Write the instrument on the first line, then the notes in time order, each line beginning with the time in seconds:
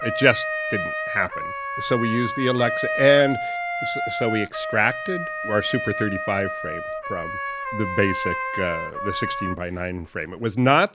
trumpet
0.00 D#5
1.30 C#5
2.58 D#5
3.19 F5
4.52 D#5
7.02 C#5
7.65 C5
8.94 C#5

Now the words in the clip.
it just didn't happen. So we used the Alexa, and so we extracted our Super 35 frame from the basic, uh, the 16 by 9 frame. It was not